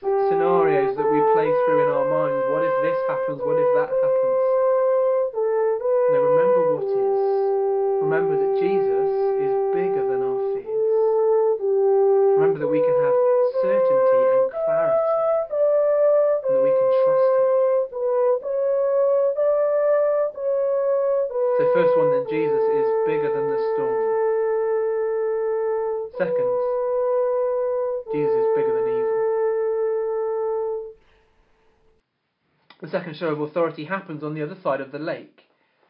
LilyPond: \new Staff \with { instrumentName = "horn" } { \time 4/4 \tempo 4 = 62 g'4 a'8 b'8 c''4. b'8 | c''4. a'8 b'4 g'4~ | g'2. a'4 | g'4 b'4 c''4 e''4 |
d''4 c''4. b'8 cis''4 | d''4 cis''4 b'4 a'4~ | a'2. b'4~ | b'4 a'2. | }